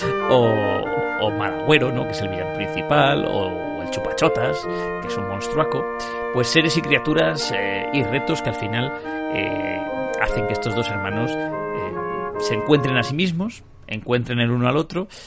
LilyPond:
<<
  \new Staff \with { instrumentName = "trumpet" } { \time 4/4 \tempo 4 = 146 d''4 dis''4 f''4 g''4~ | g''1~ | g''2~ g''16 f''4 dis''8.~ | dis''16 d''2.~ d''8.~ |
d''2 f''2~ | f''2 g''2~ | g''4 f''2 g''4 | c''4 cis''4 c''4 cis''4 | }
  \new Staff \with { instrumentName = "horn" } { \time 4/4 ais'8 a'8 g'8 a'8 ais'2~ | ais'1~ | ais'4~ ais'16 c''2 a'8.~ | a'16 ais'2.~ ais'8.~ |
ais'1~ | ais'1 | c''2 ais'2 | gis'1 | }
  \new Staff \with { instrumentName = "trombone" } { \time 4/4 g'8 f'8 dis'4 d'4 dis'4~ | dis'1~ | dis'2~ dis'16 f'4.~ f'16~ | f'1~ |
f'2 d'2~ | d'2 dis'2~ | dis'2 d'4 dis'4~ | dis'4 f'4 dis'4 f'4 | }
  \new Staff \with { instrumentName = "tuba" } { \time 4/4 g4 c'4 ais4 dis4~ | dis2.~ dis16 dis'8.~ | dis'8. d'8 c'8 ais8 a4 f8.~ | f16 ais2.~ ais8.~ |
ais1~ | ais2 dis'4 d'4 | c'8 ais8 gis4 ais4 dis4 | gis4 f8 fis8 gis4 cis4 | }
>>